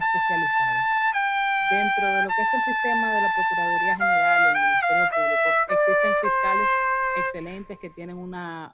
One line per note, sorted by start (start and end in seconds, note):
0.00 1.13 A5
1.13 2.26 G5
2.28 3.98 A5
3.99 4.54 F5
4.54 4.82 G5
4.82 5.10 F5
5.11 5.68 E5
5.68 6.23 D5
6.23 7.37 C5